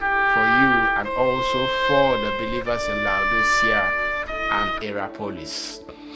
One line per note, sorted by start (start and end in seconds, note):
0.00 1.03 G4
1.03 2.64 C5
2.65 4.26 D5
4.27 4.80 D#5